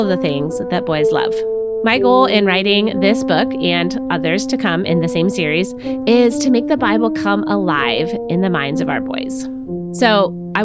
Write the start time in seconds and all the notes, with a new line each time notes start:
0.01 C4
0.48 B3
0.95 A3
1.94 G3
2.90 C4
4.85 B3
5.83 C4
6.29 D4
6.77 D#4
7.77 A#3
8.71 C4
9.66 F3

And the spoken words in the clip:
of the things that boys love. My goal in writing this book and others to come in the same series is to make the Bible come alive in the minds of our boys. So, I